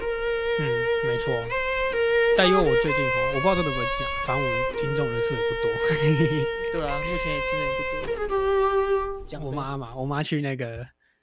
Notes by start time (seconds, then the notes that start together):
0.00 A#4
1.50 C5
1.93 A#4
2.42 G#4
2.66 A#4
2.88 C5
3.34 C#5
4.27 C5
4.73 A#4
6.89 C5
8.07 A#4
8.17 G#4
8.29 G4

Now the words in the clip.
嗯，没错。但因为我最近哈，我不知道这怎么讲，反正我们听众人数也不多。对啊，目前也听的也不多。讲我妈嘛，我妈去那个